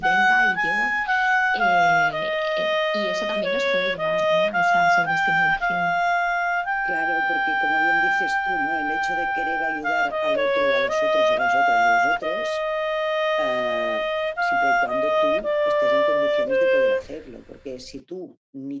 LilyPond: \new Staff \with { instrumentName = "clarinet" } { \time 4/4 \tempo 4 = 113 fis''4 gis''4 fis''4 f''4 | dis''2~ dis''8 cis''4 dis''8~ | dis''8 f''4 g''4 f''4.~ | f''8 g''2.~ g''8~ |
g''2~ g''8 f''8 dis''8 cis''8~ | cis''8 dis''4 f''4. dis''4~ | dis''2. f''4 | dis''4 d''2 c''4 | }